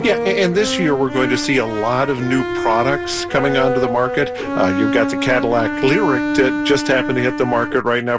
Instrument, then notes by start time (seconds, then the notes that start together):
double bass
0.00 A#3
0.54 C4
1.08 D4
1.62 D#4
2.19 F4
3.29 B3
4.41 C#4
5.51 D4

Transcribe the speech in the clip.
Yeah, and this year we're going to see a lot of new products coming onto the market. Uh, you've got the Cadillac Lyriq that just happened to hit the market right now